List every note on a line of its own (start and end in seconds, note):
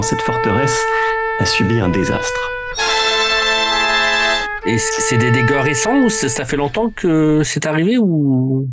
0.00 1.82 A4
1.82 2.74 B4
2.77 3.69 A4
3.69 4.61 G#4
4.62 6.46 A4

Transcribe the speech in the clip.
Cette forteresse a subi un désastre. Et c'est des dégâts récents ou ça fait longtemps que c'est arrivé ou?